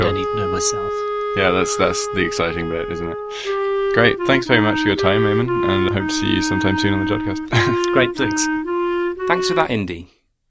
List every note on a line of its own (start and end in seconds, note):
0.01 3.44 G#4
3.44 4.17 G4
4.17 4.43 F4
4.45 4.95 D#4
4.95 5.45 G4
5.45 5.95 F4
5.95 7.48 D#4
7.50 8.14 F4
8.14 8.64 D#4
8.64 9.15 F4
9.15 9.66 F#4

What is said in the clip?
I don't even know myself. Yeah, that's, that's the exciting bit, isn't it? Great. Thanks very much for your time, Eamonn, and I hope to see you sometime soon on the Jodcast. Great. Thanks. Thanks for that, Indy.